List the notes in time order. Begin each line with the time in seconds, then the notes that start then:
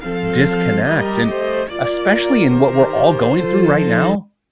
0.00 F3 C4 A4 F5
0.84 G3 G4 A#4 D#5
1.25 A3 C5
1.68 A#3 F4 D5
2.15 A#4
2.49 D#3 G4 C5
3.34 F3 F4 A4
3.78 D#4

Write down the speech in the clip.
disconnect. And especially in what we're all going through right now